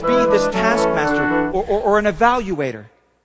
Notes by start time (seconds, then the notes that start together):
0.00 E3 G#3 E4 B4
0.28 D4
0.51 F#3 A3 C#4 A4
0.73 E3
1.02 D3 D4 F#4
1.27 E3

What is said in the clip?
being this taskmaster or, or, or an evaluator.